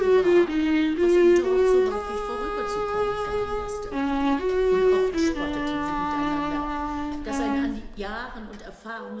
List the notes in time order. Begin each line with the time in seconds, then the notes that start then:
0.00 F#4
0.23 F4
0.48 D#4
0.97 F4
1.43 F#4
1.90 G#4
3.92 C#4
4.39 F#4
5.13 E4
5.34 D4
7.27 C#4